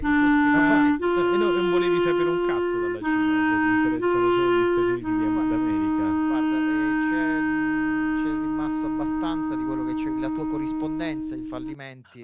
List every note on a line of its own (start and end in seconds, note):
0.02 0.98 D4
0.98 2.98 F4
3.00 3.98 D#4
3.98 4.98 F4
5.00 11.75 D#4